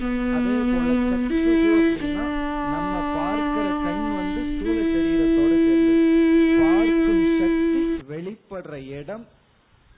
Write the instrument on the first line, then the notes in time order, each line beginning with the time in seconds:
viola
0.00 B3
1.30 E4
2.01 D4
4.65 E4